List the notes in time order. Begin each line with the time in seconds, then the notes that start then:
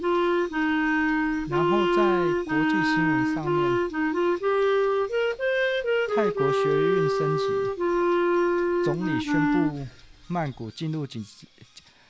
0.00 F4
0.49 D#4
1.49 F4
2.45 D#4
3.42 F4
3.90 D#4
4.13 F4
4.40 G4
5.09 A#4
5.38 C5
5.84 A#4
6.08 G#4
6.34 G4
7.77 F4
8.97 D#4
9.24 D4